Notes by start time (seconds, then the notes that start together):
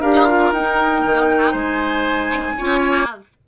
0.00 D4 G4 A#4 F5
0.28 F4
0.52 D#4 G5
1.05 D#3
1.51 G#3 C5 G#5
2.57 C#4 F4 C#5